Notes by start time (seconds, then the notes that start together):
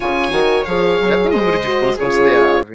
0.00 C#3 F4 C#5 G#5
0.31 D#3 F#4
0.65 F3 G#4 F5
1.00 F#3
1.30 G#3 C5 D#5
1.64 F#4
1.95 C#3 G#4 C#5
2.01 F4